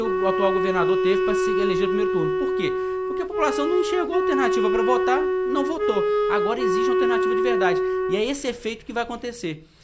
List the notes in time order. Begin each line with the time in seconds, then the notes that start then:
0.00 F#4
3.29 G#4
4.09 F#4
5.75 G#4
6.56 F#4